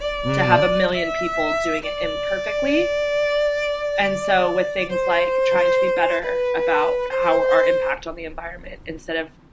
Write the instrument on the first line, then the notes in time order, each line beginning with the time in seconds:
violin
0.00 D5
0.93 E5
1.83 D5
4.89 C5
6.22 B4
7.10 C5